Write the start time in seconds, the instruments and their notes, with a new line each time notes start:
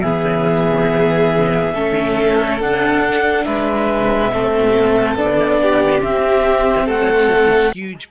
0.00 cello E3, viola B3, violin G#4, clarinet E5
1.73 cello A3, viola C#4, violin A4
2.59 cello D4, viola D4, clarinet F#5
3.44 cello G#3, violin B4, clarinet E5
4.31 cello A3, viola C4, violin A4
5.15 cello B3, viola D4, clarinet D5
5.62 violin G4
5.99 viola C4, cello C4, clarinet E5
6.85 cello A3, violin A4, clarinet F#5